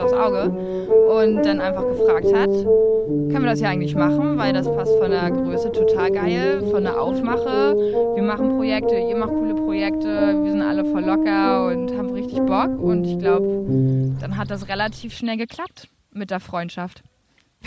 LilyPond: \new Staff \with { instrumentName = "tuba" } { \time 4/4 \tempo 4 = 136 b4 fis4 a4 d'8 cis'8 | b8 a8 g4 a4 d4~ | d4 d'4 c'8 ais8 a8 g16 f16 | c'8 ais8 a8 g8 f8 g8 gis8 ais8 |
c'8 ais8 gis4 ais4 c'4 | ais4 dis'2 d'4~ | d'4 dis'4 b2 | c'4 f4 g4 c4 | }